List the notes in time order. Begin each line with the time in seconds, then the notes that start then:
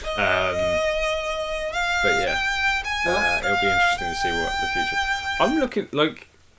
0.03 D#5
1.72 F5
2.26 G5
2.84 G#5
3.42 F5
3.97 G5